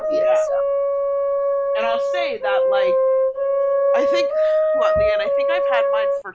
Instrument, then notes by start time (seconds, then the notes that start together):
horn
0.00 D#5
0.46 C#5
2.40 C5
3.35 C#5
4.29 D#5
5.24 C#5